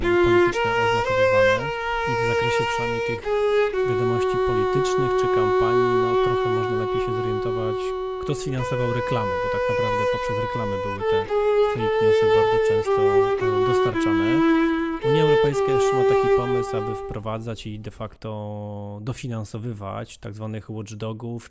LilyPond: \new Staff \with { instrumentName = "violin" } { \time 4/4 \tempo 4 = 112 f'4 ais'4 c''4 ais'4~ | ais'2 gis'4 fis'4~ | fis'1~ | fis'1 |
b'1~ | b'8 a'8 gis'4 a'2 | g'4 fis'4 e'2 | a'4 g'2. | }